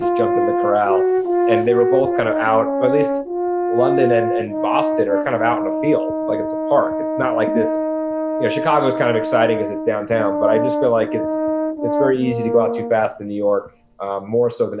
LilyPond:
\new Staff \with { instrumentName = "horn" } { \time 4/4 \tempo 4 = 148 f'2 fis'4 f'4 | fis'4 f'8 dis'8 cis'2 | f'2. dis'4~ | dis'8 d'8 dis'2.~ |
dis'1~ | dis'1~ | dis'4 d'2 dis'4~ | dis'4 d'4 ais2 | }